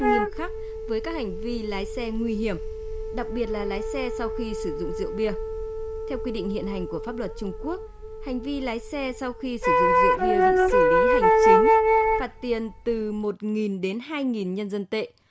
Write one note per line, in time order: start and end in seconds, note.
0.00 0.26 G#4
0.26 9.63 A4
9.63 10.15 B4
10.16 10.69 F#4
10.70 11.20 B4
11.20 12.25 A4